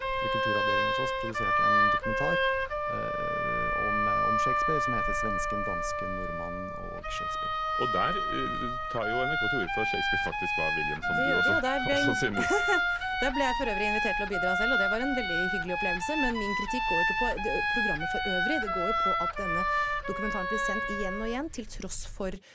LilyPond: \new Staff \with { instrumentName = "oboe" } { \time 4/4 \tempo 4 = 90 c''2 d''4 c''4 | d''1~ | d''2~ d''8 dis''4.~ | dis''4. f''4 g''4 gis''8~ |
gis''8 f''4 fis''4 f''4 fis''8 | ais''8 gis''4 f''4 fis''4 gis''8 | a''8 b''8 a''4 gis''4 fis''4 | e''4 d''4 cis''2 | }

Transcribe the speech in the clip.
eller kulturavdelingen hos oss produsert en dokumentar om, om Shakespeare som heter 'Svensken, dansken, nordmannen og Shakespeare'. Og der uh, tar jo NRK til orde for at Shakespeare faktisk var William, som det du også, der ble, også synes. der ble jeg for øvrig invitert til å bidra selv, og det var en veldig hyggelig opplevelse. Men min kritikk går jo ikke på programmet for øvrig, det går jo på at denne dokumentaren blir sendt igjen og igjen, til tross for